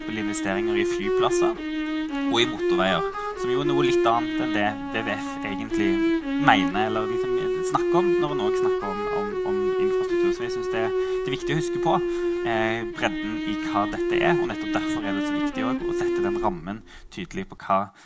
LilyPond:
\new Staff \with { instrumentName = "viola" } { \time 4/4 \tempo 4 = 116 dis'4 f'4 fis'8 f'8 dis'4 | cis'8 dis'8 f'8 g'8 gis'8 fis'8 f'4 | dis'4 cis'2 e'4 | cis'4 fis'2 f'4 |
fis'4 gis'4 fis'4. f'8 | fis'2 f'2~ | f'4 dis'2 f'4 | dis'4 d'4 c'8 f'4. | }